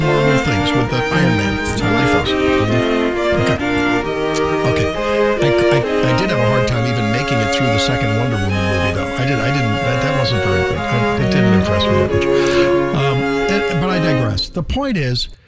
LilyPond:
<<
  \new Staff \with { instrumentName = "violin" } { \time 4/4 \tempo 4 = 134 f''2 g''2 | f''4 dis''2 d''8 dis''8 | f''4 dis''2. | d''4 dis''2 f''4~ |
f''2~ f''8 fis''8 gis''4 | f''2. fis''4 | f''4 dis''2 cis''4~ | cis''4 f''2 dis''4 | }
  \new Staff \with { instrumentName = "violin" } { \time 4/4 c''4 ais'2.~ | ais'8 gis'8 g'4 f'2 | ais'2. c''4 | ais'4 gis'8 ais'8 c''4 cis''4~ |
cis''2. dis''4 | cis''1~ | cis''2 c''4 gis'4 | f'4 gis'2. | }
  \new Staff \with { instrumentName = "viola" } { \time 4/4 f'8 c'8 d'4 dis'2 | d'4 dis'4 c'4 ais8 c'8 | d'4 g'2 gis'4 | f'4 dis'4 gis'2~ |
gis'1~ | gis'2. fis'4 | gis'4 ais'4 gis'8 fis'8 f'4~ | f'4 cis'2 dis'4 | }
  \new Staff \with { instrumentName = "cello" } { \time 4/4 a4 ais4 dis8 f8 g8 gis8 | ais4 c'4 a4 ais4 | ais,4 dis2 gis4 | ais4 c'4 gis4 cis'4~ |
cis'2. c'4 | cis'2 c'4 ais4 | gis4 fis4 gis4 cis4~ | cis2 cis'4 c'4 | }
>>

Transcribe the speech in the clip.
Marvel things with the Iron Man. I Totally like fine. those. Totally fine. Okay. Okay. I, I, I did have a hard time even making it through the second Wonder Woman movie, though. I did. I didn't. That, that wasn't very good. I, it didn't impress me that much. Um, eh, but I digress. The point is